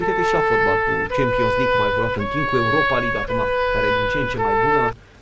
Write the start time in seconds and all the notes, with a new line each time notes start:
0.00 A4
1.10 B4
2.18 C#5
3.28 B4
4.37 A4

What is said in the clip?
Uite-te și la fotbal, cu Champions League, cum a evoluat în timp, cu Europa League acum, care e din ce în ce mai bună,